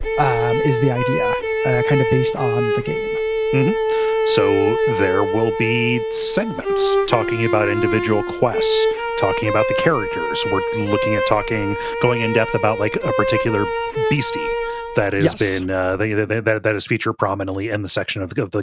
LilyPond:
\new Staff \with { instrumentName = "violin" } { \time 4/4 \tempo 4 = 127 a'2 b'4 a'4~ | a'4 gis'4 a'2~ | a'1~ | a'2 g'4 f'4~ |
f'2 a'4 ais'4 | c''4 ais'2 c''4 | ais'2.~ ais'8 c''8~ | c''8 ais'4 a'8 ais'2 | }